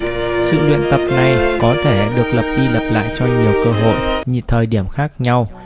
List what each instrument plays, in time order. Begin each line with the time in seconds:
0.00 cello A#2, viola F4, violin A#4 D5
0.54 cello A#3
0.81 violin D#5
1.06 cello A3, violin C5 F5
1.60 cello A#3, violin A#4 D5
2.10 cello D#4, viola D#4, violin G5
3.19 violin G4 A#4
3.69 cello C4, violin G#4 D#5
3.84 violin A#4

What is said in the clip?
Sự luyện tập này có thể được lặp đi lặp lại cho nhiều cơ hội, như thời điểm khác nhau